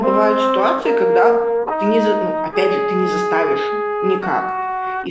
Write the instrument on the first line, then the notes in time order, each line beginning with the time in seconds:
trombone
0.01 C4
0.82 A#3
1.69 D#4
2.52 G#4
4.21 F#4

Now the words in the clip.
бывают ситуации, когда ты не, ну, опять же, ты не заставишь никак. И